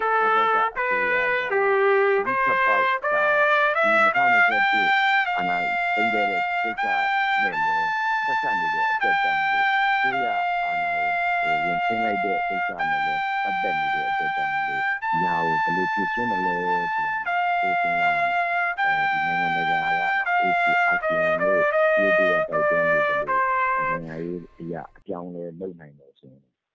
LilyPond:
\new Staff \with { instrumentName = "trumpet" } { \time 4/4 \tempo 4 = 80 a'4 b'4 g'4 c''4 | d''4 e''8 f''8 g''4 f''4~ | f''4 g''4 a''2 | g''4. f''2~ f''8~ |
f''4 g''2. | a''2. f''4~ | f''4 g''2 f''4 | dis''8 d''8 dis''4 d''4 c''4 | }